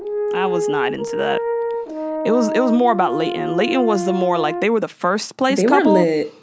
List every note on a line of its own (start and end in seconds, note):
0.00 0.94 G#4
0.97 1.86 A#4
1.86 2.79 D#4
2.79 4.67 F4